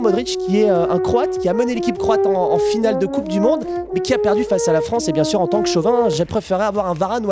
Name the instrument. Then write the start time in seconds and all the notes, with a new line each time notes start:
horn
0.00 F4
0.20 F#4
1.49 A#4
1.74 F4
1.95 G4
2.37 G#4
2.81 C4
3.03 C#4
3.21 D#4
3.63 F4
3.88 F#4
4.07 G#4
4.47 A#4
4.95 D#4
5.38 F4
5.80 A#4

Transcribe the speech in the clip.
Modric qui est euh, un Croate, qui a mené l'équipe croate en, en finale de Coupe du Monde, mais qui a perdu face à la France. Et bien sûr, en tant que chauvin, j'ai préféré avoir un Varane ou